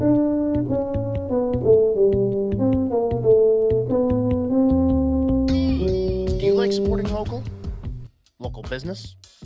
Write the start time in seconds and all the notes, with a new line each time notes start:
0.00 D4
0.68 C#4
1.29 B3
1.64 A3
1.95 G3
2.59 C4
2.90 A#3
3.22 A3
3.88 B3
4.49 C4
5.78 F#3
6.41 G3